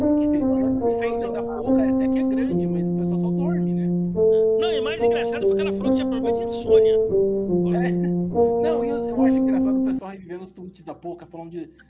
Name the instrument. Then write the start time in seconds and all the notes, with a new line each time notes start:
tuba
0.00 D4
0.40 C4
0.80 A#3
1.66 C4
2.49 F3
4.15 A3
4.99 A#3
5.41 G3
5.84 C4
6.23 A#3
6.67 A3
7.09 G3
7.47 F3
8.34 A#3
9.16 C4